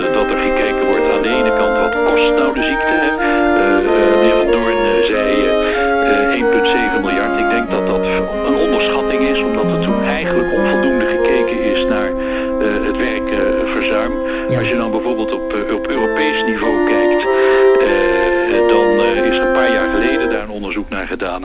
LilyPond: <<
  \new Staff \with { instrumentName = "clarinet" } { \time 4/4 \tempo 4 = 94 c''2 f''2 | g''4 f''4 dis''4 cis''4 | dis''4 f''4 fis''4 f''4 | dis''1 |
gis''2 g''2~ | g''1~ | g''4 a''4 ais''2 | a''4 ais''4 g''2 | }
  \new Staff \with { instrumentName = "horn" } { \time 4/4 g'2 c''4 ais'4~ | ais'2 c''4 ais'4 | gis'2 ais'4 f'4 | ais'4 gis'2~ gis'8 ais'8 |
c''1~ | c''1~ | c''2 d''4 c''4~ | c''4 d''4 c''4. ais'8 | }
  \new Staff \with { instrumentName = "viola" } { \time 4/4 dis'2. d'4 | dis'4 f'2. | dis'4 cis'2.~ | cis'4 c'2. |
f'2. e'4~ | e'1~ | e'2 f'4 g'4 | f'2. e'4 | }
  \new Staff \with { instrumentName = "bassoon" } { \time 4/4 c'4. ais8 a4 ais4 | dis'4 d'4 a4 ais4 | c'4 cis'4 ais4 gis4 | fis4 gis2~ gis8 g8 |
f8 g8 gis8 ais8 c'2~ | c'1~ | c'4 a4 d'4 e'4 | f'4 ais4 c'2 | }
>>